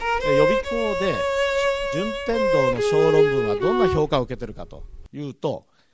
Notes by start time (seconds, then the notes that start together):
0.00 A#4
0.20 C5
0.63 C#5
2.32 C5
2.76 G#4
3.59 F#4